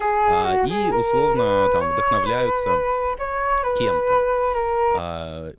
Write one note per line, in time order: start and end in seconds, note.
0.00 0.43 G#4
0.43 0.66 F#4
0.69 0.91 G#4
0.91 1.35 A#4
1.35 1.80 B4
1.80 2.25 C#5
2.25 3.15 B4
3.19 3.63 C#5
3.63 4.54 B4
4.54 4.99 A#4